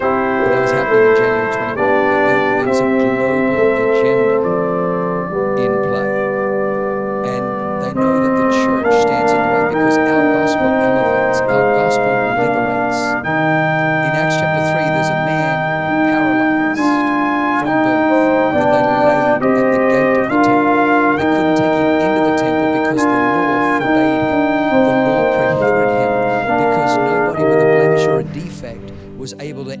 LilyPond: <<
  \new Staff \with { instrumentName = "trumpet" } { \time 4/4 \tempo 4 = 68 c''2 d''4 e''4~ | e''4 d''2.~ | d''4 dis''4 f''4 g''4~ | g''4 f''2 g''4~ |
g''2. gis''4 | g''2 dis''4 f''4 | g''2 gis''4 g''4~ | g''4 f''2 dis''4 | }
  \new Staff \with { instrumentName = "horn" } { \time 4/4 g'4 a'4 g'2 | a'2 g'2~ | g'2 ais'2 | c''2 ais'2~ |
ais'1~ | ais'8 c''8 d''4 c''4 ais'4~ | ais'1 | c''2 ais'8 gis'8 g'4 | }
  \new Staff \with { instrumentName = "trombone" } { \time 4/4 e'2 d'4 c'4~ | c'2 b2~ | b4 c'4 d'4 dis'4~ | dis'2 d'4 dis'4~ |
dis'2. f'4 | dis'4 d'4 g'4 f'4 | dis'2 f'4 dis'4~ | dis'2 d'4 ais4 | }
  \new Staff \with { instrumentName = "tuba" } { \time 4/4 c'8 b8 a4 b4 c'4 | a4 f4 g2~ | g4 c'4 ais4 dis'8 d'8 | c'8 ais8 gis4 ais4 dis4~ |
dis2 dis'4 d'4 | dis'4 b4 c'4 d'4 | dis'2 d'4 dis'8 d'8 | c'8 ais8 gis4 ais4 dis4 | }
>>